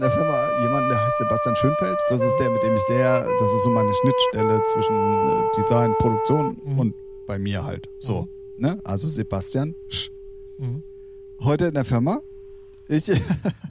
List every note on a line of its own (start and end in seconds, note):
0.00 2.17 D5
2.17 3.24 C5
3.24 4.33 B4
4.33 6.52 A4
6.52 13.06 G4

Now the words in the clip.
der Firma jemanden, der heißt Sebastian Schönfeld. Das ist der, mit dem ich sehr, das ist so meine Schnittstelle zwischen äh, Design, Produktion Mhm. und bei mir halt. So, ne? Also Sebastian. Sch. Mhm. Heute in der Firma. Ich